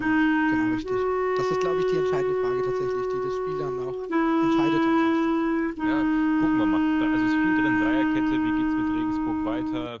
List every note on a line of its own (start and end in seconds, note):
0.00 0.82 D#4
0.82 4.09 F#4
4.09 5.73 E4
5.76 9.86 D#4